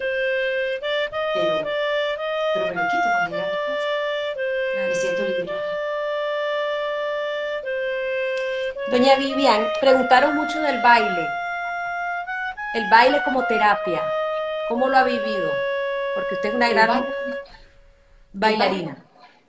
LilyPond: \new Staff \with { instrumentName = "clarinet" } { \time 4/4 \tempo 4 = 110 c''4. d''8 dis''4 d''4 | dis''4 f''4 d''2 | c''2 d''2~ | d''2 c''2 |
cis''4 dis''4 f''2~ | f''2~ f''8 fis''8 gis''4 | fis''8 f''8 dis''2 cis''4~ | cis''1 | }